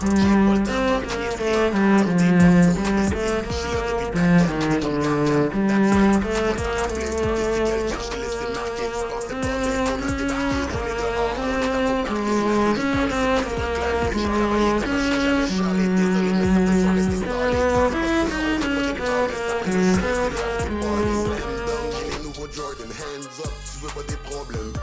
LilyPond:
\new Staff \with { instrumentName = "cello" } { \time 4/4 \tempo 4 = 87 g4 c'8 ais8 a8 g8 f4 | g8 a8 ais4 f8 dis8 d4 | g4 a8 ais8 a4. ais8~ | ais4. c'4 cis'4 ais8~ |
ais8 c'4 gis4 cis'8 c'8 ais8~ | ais8 gis4 cis'4 fis4.~ | fis4 b4 e'8 dis'8 cis'8 b8 | ais8 fis8 b8 ais8 gis4 ais4 | }